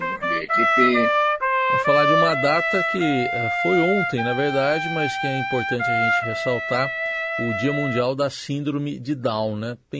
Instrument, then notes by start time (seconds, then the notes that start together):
trumpet
0.00 C5
0.21 D5
0.48 E5
0.93 D5
1.41 C5
1.84 D5
2.29 E5
2.99 F5
4.16 G5
5.78 F5
6.21 E5